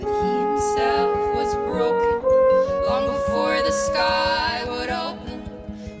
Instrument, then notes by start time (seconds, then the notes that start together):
horn
0.02 G#4
1.76 A#4
2.22 C5
2.64 C#5